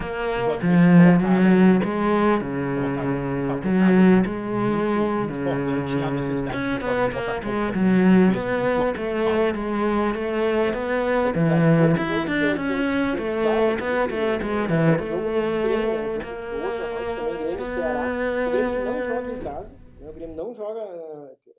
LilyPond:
\new Staff \with { instrumentName = "cello" } { \time 4/4 \tempo 4 = 99 ais4 f4 fis4 gis4 | cis2 fis4 gis4~ | gis8. cis2 cis'8 b8 ais16~ | ais16 gis8 fis4 b4 a4 gis16~ |
gis8. a4 b4 e4 e'16~ | e'16 d'8 cis'4 a4 b8 a8 gis16~ | gis16 e8 a2 ais4~ ais16~ | ais4 b2. | }